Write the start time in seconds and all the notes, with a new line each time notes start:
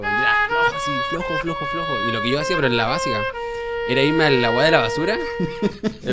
0.02 G#4
0.48 A#4
0.71 C#5
1.19 C5
1.46 C#5
2.38 C5
2.61 A#4
2.85 C5
3.33 A#4